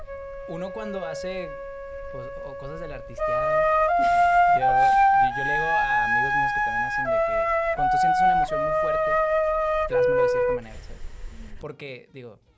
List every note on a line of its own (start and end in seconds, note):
0.00 3.18 C#5
3.18 3.88 D#5
3.88 4.58 F5
4.59 5.29 G5
5.29 7.05 G#5
7.05 7.75 E5
7.76 8.46 F#5
8.48 9.89 D#5
9.90 10.61 B4